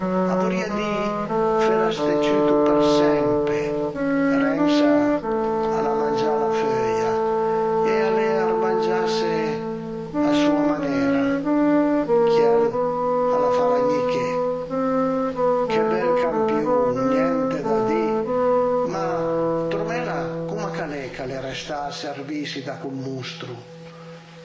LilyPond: \new Staff \with { instrumentName = "bassoon" } { \time 4/4 \tempo 4 = 92 fis4 gis4 a4 d4~ | d2 cis'4 d'4 | a1~ | a2.~ a8 d'8~ |
d'8 cis'4 d'4 ais4 b8~ | b2~ b8 c'4 b8 | a8 b8 a8 b8 c'4 a4 | b4 e2. | }